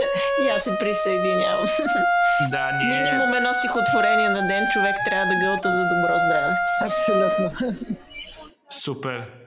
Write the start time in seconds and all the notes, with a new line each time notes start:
0.00 C#5
0.64 D#5
1.84 F5
2.50 F#5
3.74 F5
4.37 G5
4.97 G#5
5.62 F5
6.87 D#5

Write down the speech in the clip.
И аз се присъединявам. Да, ние... Минимум едно стихотворение на ден човек трябва да гълта за добро здраве. Абсолютно. Супер.